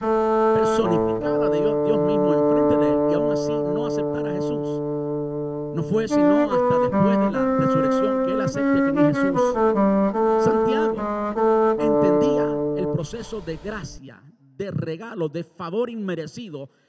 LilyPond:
\new Staff \with { instrumentName = "bassoon" } { \time 4/4 \tempo 4 = 148 a2 a,4 d4~ | d1~ | d1~ | d2. d'4 |
b4 g4 c'2~ | c'4 cis'4 d'8 cis'8 b8 a8 | g4 a2 gis4 | a4 d2. | }